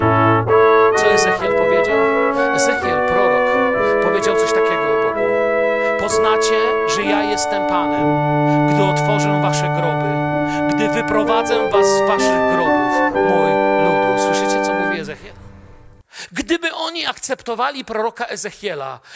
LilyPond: <<
  \new Staff \with { instrumentName = "trumpet" } { \time 4/4 \tempo 4 = 128 a'4 cis''4 dis''4 e''4~ | e''4 fis''4 d''2~ | d''4 cis''2 e''4~ | e''4 cis''2 fis''4~ |
fis''1~ | fis''1 | g''4 ais''4 a''2 | g''1 | }
  \new Staff \with { instrumentName = "horn" } { \time 4/4 e'4 a'2 b'4 | a'8 b'8 cis''4 b'2~ | b'4 a'2 b'4~ | b'4 a'2.~ |
a'1~ | a'1 | ais'8 c''8 d''4 dis''4 d''8 c''8 | b'1 | }
  \new Staff \with { instrumentName = "trombone" } { \time 4/4 cis'4 e'4 fis'4 e'4 | cis'2 fis'2 | e'1~ | e'2. d'4~ |
d'1~ | d'1~ | d'4 g'2 fis'4 | d'1 | }
  \new Staff \with { instrumentName = "tuba" } { \time 4/4 a,4 a4 gis8 fis8 gis4 | a4 ais4 b4. c'8 | gis4 a2 gis4~ | gis4 a2 d'4~ |
d'4 d2.~ | d2 d'2 | ais8 a8 g4 c'4 d'4 | g1 | }
>>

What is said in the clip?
Co Ezechiel powiedział? Ezechiel, prorok, powiedział coś takiego o Bogu. Poznacie, że ja jestem Panem, gdy otworzę wasze groby gdy wyprowadzę was z waszych grobów, mój ludu. Słyszycie, co mówi Ezechiel? Gdyby oni akceptowali proroka Ezechiela,